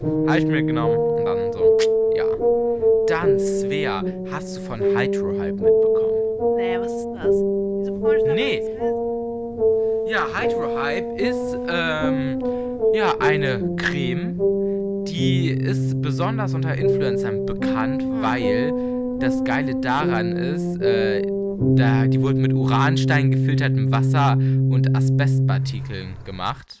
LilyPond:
\new Staff \with { instrumentName = "tuba" } { \time 4/4 \tempo 4 = 75 dis4 ais4 a4 ais8 a8 | g4 fis4 g4 a4 | ais4 g4 a4 ais4 | a4 ais4 b4 c'8 b8 |
a8 g8 f4 g4 c4~ | c4 g4 c'4 b4 | c'4 f4 g4 c4~ | c1 | }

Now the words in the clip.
habe ich mir genommen und dann so, ja. Dann, Svea, hast du von Hydrohype mitbekommen? Nee, was ist das? Wieso bekomme ich da Nee. mit? Ja, Hydrohype ist ähm, ja eine Creme, die ist besonders unter Influencern bekannt, Hm. weil das Geile daran ist, äh, da, die wurde mit Uranstein gefiltertem Wasser und Asbestpartikeln gemacht.